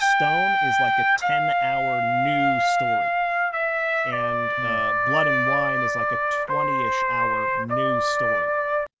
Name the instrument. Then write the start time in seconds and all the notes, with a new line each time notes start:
trumpet
0.00 G5
1.21 F5
3.52 E5
4.11 D5
6.48 C5
7.70 D5